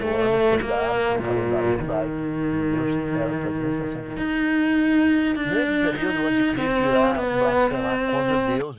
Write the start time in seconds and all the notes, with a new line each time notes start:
0.00 A3
0.61 A#3
1.19 A#2
1.79 D#3
4.16 D#4
5.35 D4
5.96 D#4
6.56 C4
7.15 B3
7.71 C4